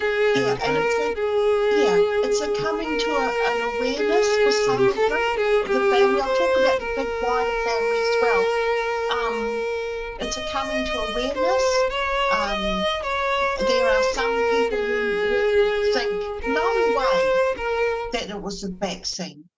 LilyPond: \new Staff \with { instrumentName = "violin" } { \time 4/4 \tempo 4 = 106 gis'4 ais'4 gis'2~ | gis'4 ais'2 gis'4~ | gis'8 g'16 a'16 ais'8 gis'8 g'4 c''4 | ais'1~ |
ais'2 dis''2 | c''4 cis''4 dis''4 cis''4 | c''4 ais'4 gis'2~ | gis'4 ais'4 c''4 ais'4 | }